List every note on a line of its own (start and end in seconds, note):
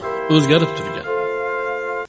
0.00 1.03 A#3
0.00 1.05 E4
0.00 1.03 G4
0.00 1.03 C5
1.03 2.05 A3
1.03 2.05 F4
1.03 2.05 C5
1.03 2.05 F5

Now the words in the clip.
o'zgarib turgan.